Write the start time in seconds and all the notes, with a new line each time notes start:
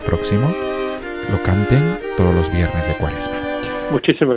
0.00 C4 D#4 G#4 D#5
0.48 G4
0.99 D4 F4 A#4 F5
1.50 G#4
1.98 D#4 G4 A#4 G5
2.50 D#4 C5
2.99 B3 D4 D5